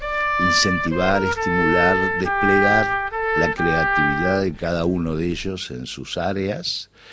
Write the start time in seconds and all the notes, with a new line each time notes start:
0.00 D5
0.91 C5
1.12 A#4
1.35 A4
2.23 G4
3.11 A4
3.56 G4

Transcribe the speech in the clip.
incentivar, estimular, desplegar la creatividad de cada uno de ellos en sus áreas